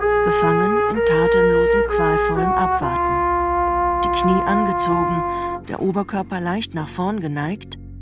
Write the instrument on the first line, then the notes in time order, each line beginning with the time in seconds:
trombone
0.00 G#4
0.94 A#4
1.89 G#4
2.36 F#4
2.82 F4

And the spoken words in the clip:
gefangen in tatenlosem, qualvollem Abwarten die Knie angezogen, der Oberkörper leicht nach vorn geneigt,